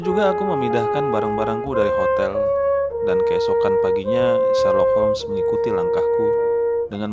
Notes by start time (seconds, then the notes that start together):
0.01 G#4
1.72 C5
2.32 C#5
2.90 A#4
4.04 C5
5.19 A#4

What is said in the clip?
juga aku memindahkan barang-barangku dari hotel dan keesokan paginya Sherlock Holmes mengikuti langkahku dengan